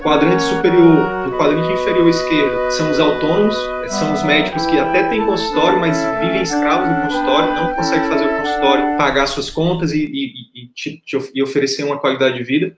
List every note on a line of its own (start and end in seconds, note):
0.00 0.64 A#3
0.00 0.64 C#4
0.00 0.63 C#5
0.00 1.30 F#5
0.63 1.28 F#3
0.63 3.87 F#4
0.63 1.28 A#4
1.30 3.88 B3
1.30 5.17 B4
1.30 3.86 D#5
3.86 4.20 G3
3.86 4.51 B3
3.86 4.50 E5
4.20 4.52 F#3
4.51 5.15 E3
4.51 5.48 E4
4.51 5.15 G5
5.15 5.47 A3
5.15 7.09 A4
5.15 5.80 A5
5.48 5.82 B3
5.48 5.80 D4
5.80 6.13 C#4
5.80 6.13 E4
5.80 6.44 E5
6.13 6.45 A3
6.13 6.47 C#4
6.47 7.75 D4
6.47 6.75 D4
6.47 7.11 F#5
6.75 7.08 C#4
7.09 7.75 B3
7.09 7.74 B4
7.09 8.08 G5
7.75 8.40 C#4
7.75 8.39 E4
7.75 9.05 A4
8.09 8.41 E5
8.40 9.05 D4
8.40 9.07 D4
8.40 9.05 F#5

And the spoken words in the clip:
Quadrante superior, no quadrante inferior esquerdo, são os autônomos, são os médicos que até têm consultório, mas vivem escravos do consultório, não consegue fazer o consultório, pagar suas contas e, e, e, te, te, oferecer uma qualidade de vida.